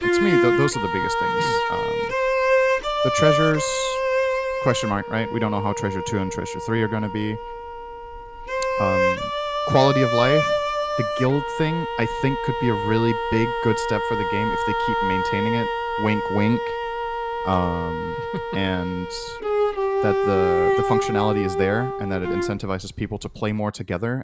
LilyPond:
\new Staff \with { instrumentName = "violin" } { \time 4/4 \tempo 4 = 85 f'4 ais'2 c''4 | d''4 c''2 ais'4~ | ais'1 | c''4 d''2. |
ais'1~ | ais'1~ | ais'2.~ ais'8 gis'8 | g'2.~ g'8 f'8 | }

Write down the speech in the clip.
And to me th- those are the biggest things. Um, the treasures question mark right? We don't know how treasure 2 and treasure 3 are going to be um, quality of life the guild thing i think could be a really big good step for the game if they keep maintaining it. Wink wink. Um, and that the the functionality is there and that it incentivizes people to play more together